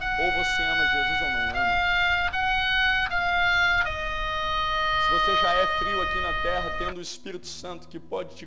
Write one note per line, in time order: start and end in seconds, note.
0.00 1.53 F#5
1.53 2.30 F5
2.32 3.09 F#5
3.09 3.84 F5
3.84 6.92 D#5